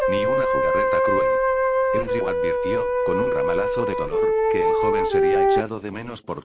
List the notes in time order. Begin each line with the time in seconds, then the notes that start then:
0.00 C5
2.06 B4
4.10 A4
5.10 G4